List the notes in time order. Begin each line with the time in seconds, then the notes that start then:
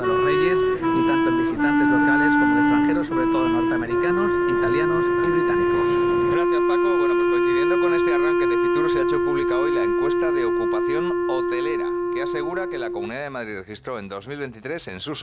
0.00 F#4
0.79 E4
1.55 D4
3.07 E4
3.86 F4